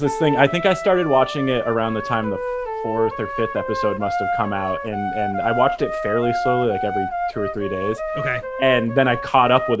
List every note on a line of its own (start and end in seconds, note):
0.03 0.45 A4
0.45 0.89 E5
0.89 1.78 D5
1.78 2.22 C#5
2.22 2.65 B4
2.65 3.10 A4
3.10 3.54 C#5
3.54 3.99 C5
3.99 4.43 F5
4.43 4.88 C#5
4.90 5.33 F#5
5.33 5.77 F5
5.78 6.21 D#5
6.21 6.66 F5
6.66 7.10 F#5
7.10 7.33 F5
7.33 7.55 D#5
7.59 7.96 C#5
7.96 8.41 D#5
8.42 8.86 C5
8.87 9.32 C#5
9.34 9.75 D#5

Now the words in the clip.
this thing. I think I started watching it around the time the fourth or fifth episode must have come out, and and I watched it fairly slowly, like every two or three days. okay. and then I caught up with